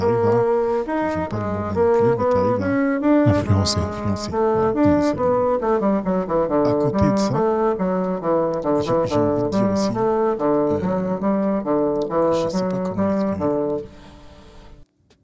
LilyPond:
\new Staff \with { instrumentName = "bassoon" } { \time 4/4 \tempo 4 = 139 ais2 dis'4 gis4 | ais4 b4 cis'4 d'4 | gis2 a4 d'4 | b4 a8 g8 fis8 e8 d4 |
g4 a4 fis4 e4 | d8 e8 d4 g4 a4 | d4 fis4 g4 d4 | e4 fis4 g4 d4 | }